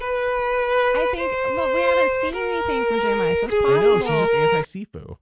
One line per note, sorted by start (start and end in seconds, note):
0.00 1.15 B4
1.16 2.31 C5
2.33 3.48 A#4
3.50 4.05 G#4
4.05 4.63 A#4